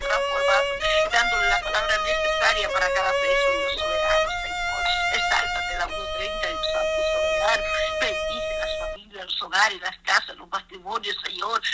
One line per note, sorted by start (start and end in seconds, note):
0.01 0.79 C#5
0.79 1.06 D#5
1.10 1.62 F5
1.62 2.68 D#5
2.68 3.75 C#5
3.77 4.27 D#5
4.27 5.87 F5
5.89 8.96 D#5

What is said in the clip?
transformando, dándole la palabra necesaria para cada preso, Dios soberano, Señor. Exáltate la 1.30, Dios Santo soberano. Bendice las familias, los hogares, las casas, los matrimonios, Señor.